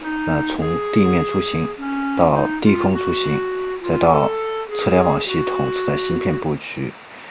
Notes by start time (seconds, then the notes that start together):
0.00 D#4
0.58 G#4
1.77 C#4
2.32 D#4
2.62 F4
2.91 F#4
3.80 F4
4.09 A4
4.67 G#4
5.26 F#4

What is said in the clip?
那从地面出行。到低空出行，再到车联网系统、车载芯片布局，